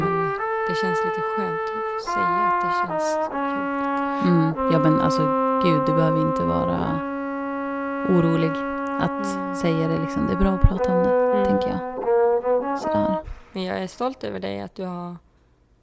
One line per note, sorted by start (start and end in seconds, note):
0.00 0.39 G4
0.39 2.04 A4
2.06 2.89 F4
2.89 3.30 D#4
3.31 4.54 C#4
4.54 6.82 C4
6.82 10.75 C#4
10.77 12.01 B3
12.03 12.41 A#3
12.41 12.60 B3
12.60 12.81 C#4
12.82 13.24 D#4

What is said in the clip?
Men det känns lite skönt att få säga att det känns jobbigt. heller. Mm. Ja men alltså gud, du behöver inte vara orolig. Att Mm. säga det liksom. Det är bra att prata om det, Mm. tänker jag. Sådär. Men jag är stolt över dig att du har...